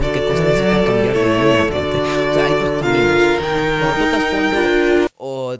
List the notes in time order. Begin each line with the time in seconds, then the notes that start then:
0.00 D3 F#4 A4 D5
0.32 E3
0.55 F#3
0.88 G3
1.11 A3 E4 C#5
1.68 D3 F#4 D5
2.81 F4 A#4 F5
3.38 D#3 D#4 G5
3.95 D#4
4.53 D4 F4